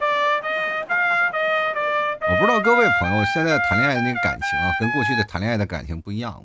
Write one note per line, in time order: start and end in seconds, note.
0.00 0.42 D5
0.42 0.86 D#5
0.88 1.32 F5
1.32 1.74 D#5
1.74 2.18 D5
2.21 2.63 D#5
2.63 3.03 F5
3.03 3.47 G5
3.49 3.93 F5
3.94 4.14 G5
4.14 4.36 F5
4.40 4.81 G5
4.81 5.25 G#5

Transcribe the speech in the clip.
我不知道各位朋友现在谈恋爱的那个感情啊，跟过去的谈恋爱的感情不一样。